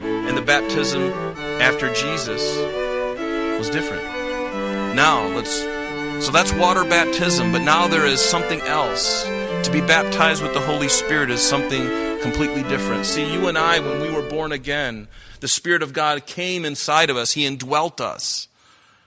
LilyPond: <<
  \new Staff \with { instrumentName = "violin" } { \time 4/4 \tempo 4 = 133 a'8 b'8 cis''2 fis''4 | e''4 d''2 e''4 | fis''2 e''2 | fis''2 g''2 |
a''4 g''4 f''4 e''4 | f''8 g''8 d''2 e''4 | fis''4 g''4 e''4 fis''4 | e''2 d''2 | }
  \new Staff \with { instrumentName = "violin" } { \time 4/4 e'4 a'2 d''4 | cis''4 a'4 b'4 a'4~ | a'4 b'2 a'4~ | a'2 b'4 c''4~ |
c''4 b'4 c''8 d''8 e''8 d''8 | c''2 b'4 c''4~ | c''4 b'4 a'2 | b'4 a'8 g'8 fis'2 | }
  \new Staff \with { instrumentName = "viola" } { \time 4/4 cis'8 d'8 e'4 fis'8 g'8 a'4~ | a'8 g'8 fis'2 e'4 | d'2. cis'4 | d'2. e'4 |
f'8 e'8 d'4 a'4 g'4 | a'2 g'2 | a'4 d'4 e'4 d'4~ | d'4 cis'4 a2 | }
  \new Staff \with { instrumentName = "cello" } { \time 4/4 a,4 a8 g8 fis8 e8 d4 | a4 d4 b4 cis'4 | d'4 b4 g4 a4 | d'4 d4 g4 c'4 |
f4 g4 a8 b8 c'8 b8 | a8 g8 f4 g4 c'4 | b8 a8 b4 cis'4 d'4 | g4 a4 d2 | }
>>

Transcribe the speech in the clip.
and the baptism after Jesus was different. Now, let's. So that's water baptism, but now there is something else to be baptized with the Holy Spirit is something completely different. See, you and I, when we were born again, the Spirit of God came inside of us, He indwelt us.